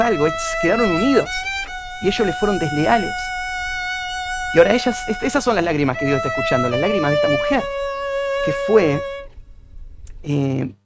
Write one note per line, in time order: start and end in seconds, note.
0.00 1.25 E5
1.25 1.44 F#5
1.44 1.65 G5
1.67 5.89 F#5
5.93 6.71 E5
6.71 7.55 D5
7.57 9.27 C#5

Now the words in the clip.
algo, quedaron unidos y ellos le fueron desleales. Y ahora ellas, esas son las lágrimas que Dios está escuchando, las lágrimas de esta mujer que fue eh,